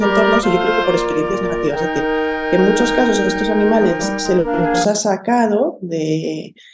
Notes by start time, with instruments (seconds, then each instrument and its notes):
0.00 bassoon G3, clarinet G4, oboe A#4, flute D5
0.41 bassoon A3, clarinet F4, oboe C5, flute F5
0.83 bassoon A#3, flute D5
1.11 oboe A#4
1.30 bassoon A#2
1.71 bassoon D#3, clarinet D#4, flute G5
3.79 bassoon F3
3.99 bassoon G3
4.23 bassoon G#3
4.42 bassoon A#3, clarinet D4, flute F5
4.63 oboe G#4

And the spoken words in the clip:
entornos y yo creo que por experiencias negativas. Es decir, que en muchos casos a estos animales se los ha sacado de,